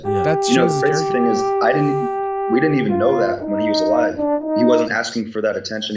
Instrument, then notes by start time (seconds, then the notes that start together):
horn
0.03 G4
2.88 F4
3.41 D#4
4.16 D4
4.40 D#4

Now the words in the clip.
yeah, that you know the crazy thing is I didn't. We didn't even know that when he was alive. He wasn't asking for that attention.